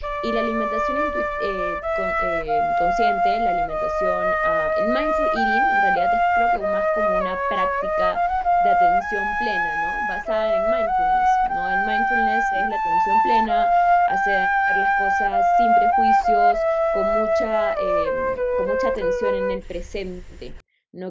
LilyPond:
\new Staff \with { instrumentName = "flute" } { \time 4/4 \tempo 4 = 98 d''2. e''4 | f''2 dis''2~ | dis''8. g''4 f''4 dis''4 cis''16~ | cis''8. dis''8 f''16 fis''16 f''4 gis''4~ gis''16~ |
gis''8. e''4 fis''4 g''4~ g''16~ | g''8. a''4~ a''16 f''4 g''4~ | g''4 f''4 g''8 f''8 e''4~ | e''4 d''8 c''8 b'8 c''8 b'4 | }